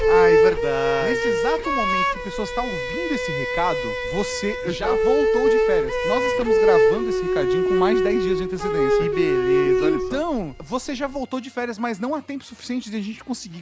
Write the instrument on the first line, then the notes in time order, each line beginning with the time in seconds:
viola
0.00 A4
0.56 A#4
1.64 C#5
2.14 B4
4.83 A4
5.88 B4
6.45 A4
6.95 F#4
8.59 G#4
9.12 F#4